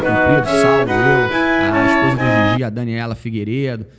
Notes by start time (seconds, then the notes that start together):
0.00 B3 D#4 F#4 B4
0.43 C#4 G#4 C#5 E5
0.86 D#4 F#4 B4 F#5
1.30 E4 G#5
1.70 C#4 C#5 A5
2.15 C4 D#4 D#5 G#5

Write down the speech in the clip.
Cumprido, Saulo, eu, a esposa do Gigi, a Daniela Figueiredo.